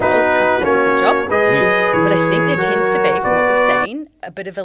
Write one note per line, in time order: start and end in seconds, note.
0.00 0.62 B3
0.00 0.61 D#4
0.00 1.28 F#4
0.00 0.64 B4
0.61 1.26 A#3
0.61 1.26 C#4
0.61 1.29 C#5
1.28 1.59 G#3
1.28 2.58 G#4
1.28 2.57 B4
1.28 1.93 D#5
1.59 1.91 F#3
1.93 2.55 E3
1.93 3.22 C#5
2.55 3.20 F#3
2.55 3.85 F#4
2.55 3.23 A#4
3.23 3.85 B3
3.23 3.85 B4
3.23 3.85 D5